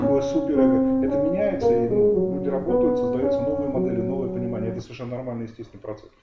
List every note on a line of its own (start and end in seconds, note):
0.00 0.53 C#4
0.55 1.07 C4
1.07 1.60 C#4
1.61 1.88 A#3
1.89 2.13 G#3
2.13 2.66 F#3
2.67 3.21 B3
3.21 3.75 C#4
3.75 4.81 F#3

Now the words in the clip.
такое суперэго. Это меняется, и ну, люди работают, создаются новые модели, новое понимание. Это совершенно нормальный, естественный процесс.